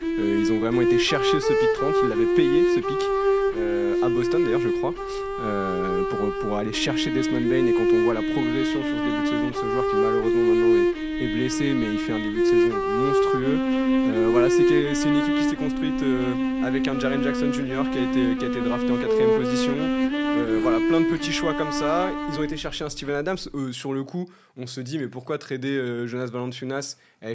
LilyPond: \new Staff \with { instrumentName = "viola" } { \time 4/4 \tempo 4 = 85 e'4 f'8 g'8 a'8 g'8 f'4 | g'4 f'2 g'4~ | g'4. dis'4 f'4 dis'8~ | dis'8 d'4 g'4 f'4 dis'8~ |
dis'4. f'8 g'4 c'4 | f'4 d'4 c'2 | b4 c'4 b4 a8 b8 | c'8 d'8 e'4 d'2 | }